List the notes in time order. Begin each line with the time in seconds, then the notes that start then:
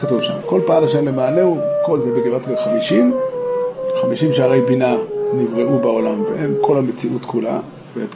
0.00 D5
0.43 A#4
1.10 D#5
1.55 D5
1.95 A#4
2.44 D#5
2.87 D5
3.09 C5
3.30 B4
3.75 C5
4.16 B4
4.86 A4
5.06 G#4
5.49 C#5
5.94 B4
6.16 A4
6.39 G#4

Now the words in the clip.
כתוב שם, כל פעל השם למענהו, כל זה בגבעת חמישים, חמישים שערי בינה נבראו בעולם, והם כל המציאות כולה, ואת